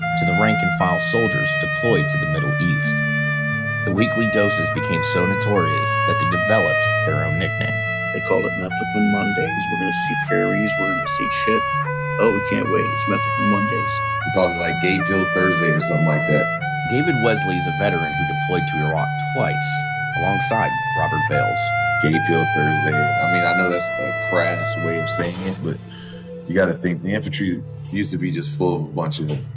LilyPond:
\new Staff \with { instrumentName = "trumpet" } { \time 4/4 \tempo 4 = 76 f''4 dis''2 d''4~ | d''4 dis''4 b'4 cis''4 | dis''4 e''2 fis''4 | gis''4 e''4 cis''4 b'4 |
cis''2 fis''4 d''4 | e''4 fis''4 g''2 | fis''4. g''8 a''4 f''4 | g''4 f''4 e''2 | }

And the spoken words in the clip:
to the rank and file soldiers deployed to the Middle East. The weekly doses became so notorious that they developed their own nickname. They called it Mefloquine Mondays. We're going to see fairies. We're going to see shit. Oh, we can't wait. It's Mefloquine Mondays. We call it like Gay Pill Thursday or something like that. David Wesley is a veteran who deployed to Iraq twice, alongside Robert Bales. Gay Pill Thursday. I mean, I know that's a crass way of saying it, but you got to think the infantry used to be just full of a bunch of